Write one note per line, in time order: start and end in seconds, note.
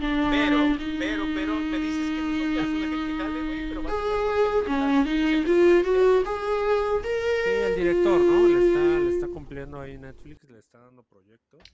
0.00 0.78 D4
0.78 3.87 D#4
3.87 4.65 G#4
4.66 5.05 C#4
5.05 5.44 D#4
5.46 5.84 F4
5.84 6.23 F#4
6.25 7.03 G#4
7.03 7.79 A#4
7.79 9.35 F4